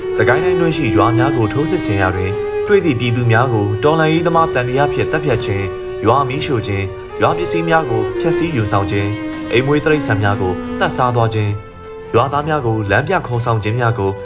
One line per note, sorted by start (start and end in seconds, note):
0.00 0.71 F#4
0.72 1.41 E4
1.41 2.11 D#4
2.12 2.82 G#4
2.85 7.08 F#4
7.08 7.77 G#4
7.77 8.12 F#4
8.12 8.46 F4
8.46 9.87 D#4
9.88 10.24 C#4
10.25 11.31 B3